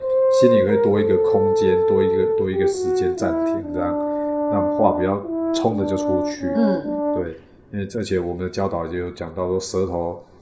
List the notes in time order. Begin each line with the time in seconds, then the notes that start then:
0.00 C5
0.68 A#4
0.90 A4
2.52 G4
2.73 F#4
3.16 E4
3.63 D4
5.23 E4
5.69 D4
6.37 C#4
6.82 D4